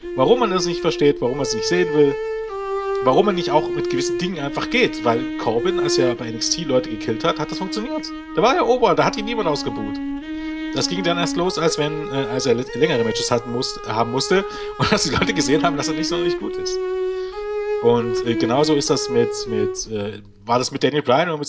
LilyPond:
\new Staff \with { instrumentName = "viola" } { \time 4/4 \tempo 4 = 97 f'2 a'2 | g'4 f'2 dis'4~ | dis'4 f'4 dis'2~ | dis'2~ dis'8 cis'4.~ |
cis'8 dis'4 cis'4 gis'4.~ | gis'8 ais'4 gis'2~ gis'8~ | gis'8 cis'4 dis'8 f'8 fis'4. | gis'4 fis'8 e'8 dis'8 gis'4 fis'8 | }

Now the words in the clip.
Warum man das nicht versteht, warum man es nicht sehen will, warum man nicht auch mit gewissen Dingen einfach geht. Weil Corbin, als er bei NXT Leute gekillt hat, hat das funktioniert. Da war er ober, da hat ihn niemand ausgebuht. Das ging dann erst los, als wenn, äh, als er längere Matches hatten muss, haben musste und dass die Leute gesehen haben, dass er nicht sonderlich gut ist. Und äh, genauso ist das mit, mit äh, war das mit Daniel Bryan und mit